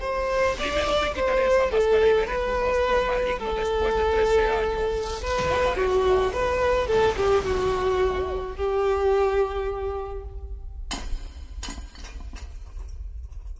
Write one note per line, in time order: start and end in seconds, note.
0.00 0.56 C5
0.58 1.14 D5
1.15 1.71 C5
1.71 2.27 A4
2.27 3.38 B4
3.38 5.21 A4
5.22 5.76 B4
5.76 6.32 F#4
6.32 6.87 B4
6.87 7.15 A4
7.16 7.44 G4
7.44 8.56 F#4
8.56 10.24 G4